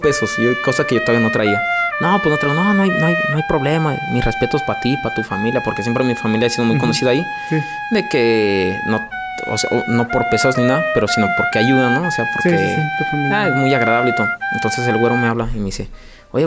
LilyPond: \new Staff \with { instrumentName = "trumpet" } { \time 4/4 \tempo 4 = 125 d''2 dis''4 f''4 | d''2 dis''4 g''4~ | g''2. gis''4~ | gis''1~ |
gis''2. fis''4~ | fis''4 f''4 dis''4 f''4 | g''4 gis''4 g''2 | f''2 g''2 | }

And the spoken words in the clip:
pesos, y cosa que yo todavía no traía. No, pues no traigo, no, no hay, no hay, no hay problema. Mis respetos para ti, para tu familia, porque siempre mi familia ha sido muy conocida ahí. De que no, o sea, no por pesos ni nada, pero sino porque ayuda, ¿no? O sea, porque ah, es muy agradable y todo. Entonces el güero me habla y me dice, oye,